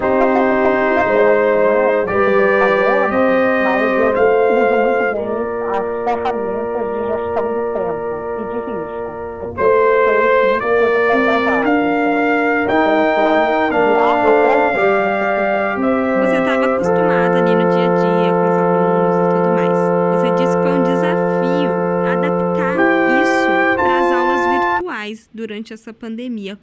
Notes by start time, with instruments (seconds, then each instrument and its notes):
0.00 tuba C4, trombone D#4, horn G4, trumpet C5
1.04 tuba G#3, horn C5
2.06 tuba G3, trombone G4, horn B4, trumpet D5
3.10 tuba C4, horn C5, trumpet D#5
4.13 tuba A3, trombone F4, trumpet F5
5.16 tuba A#3, horn A#4, trumpet D5
9.56 tuba A3, horn C5, trumpet C5
10.60 tuba A#3, horn A#4, trumpet D5
11.12 tuba C4
11.62 tuba D4, trumpet F5
12.68 tuba D#4, trombone D#4, trumpet G5
13.70 tuba A#3, trombone D4, trumpet F5
14.20 tuba A3, horn C5
14.73 tuba G3, trombone G4, horn D5
15.76 tuba C4, horn C5, trumpet E5
16.78 tuba F3, trombone A4, trumpet F5
22.74 tuba E4, trombone G4, trumpet G5
23.77 trombone F4, tuba F4, trumpet A5